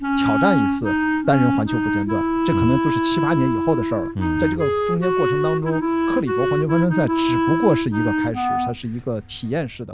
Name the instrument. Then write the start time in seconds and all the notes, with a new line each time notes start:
clarinet
0.00 C#4
0.81 D#4
1.23 C#4
1.64 D#4
2.05 E4
4.17 D#4
4.56 G#4
4.98 F#4
5.62 E4
5.71 D#4
5.80 E4
6.24 F#4
6.65 E4
6.87 D#4
7.06 E4
7.88 D#4
8.31 B3